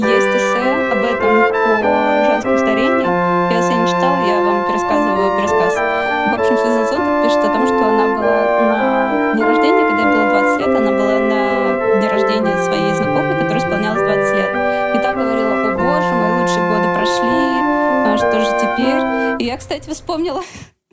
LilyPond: <<
  \new Staff \with { instrumentName = "trumpet" } { \time 4/4 \tempo 4 = 99 d''4 e''4 f''8 a''8 g''4 | e''4 a''2.~ | a''8 ais''8 a''8 g''4 a''4.~ | a''4. g''2 f''8~ |
f''4. e''2~ e''8~ | e''8 g''2~ g''8 d''4 | g''4 e''4 a''2~ | a''2 g''2 | }
  \new Staff \with { instrumentName = "horn" } { \time 4/4 b'4 c''2 d''4 | c''1 | d''2~ d''8 cis''4 d''8~ | d''8 a'4 d''4 c''8 ais'8 a'8~ |
a'8 b'4 c''2~ c''8~ | c''2. b'4 | d''4 c''2.~ | c''4 d''2 c''8 ais'8 | }
  \new Staff \with { instrumentName = "trombone" } { \time 4/4 g'2 f'8 e'8 d'4 | g'4 f'2.~ | f'4. e'8 d'8 e'4 f'8~ | f'2~ f'8 e'4 f'8~ |
f'4. g'2 a'8~ | a'8 g'2.~ g'8~ | g'2 f'2~ | f'2. e'4 | }
  \new Staff \with { instrumentName = "tuba" } { \time 4/4 g4 c'8 b8 a4 b4 | c'4 f2 f'4 | d'8 g8 a8 ais4 a4 d'8~ | d'8 c'4 ais4 c'8 d'8 dis'8~ |
dis'8 d'4 c'4. b8 a8 | g8 f8 e8 d8 e8 f8 g4 | b4 c'4 f2 | f'8 e'8 d'8 c'8 ais4 c'4 | }
>>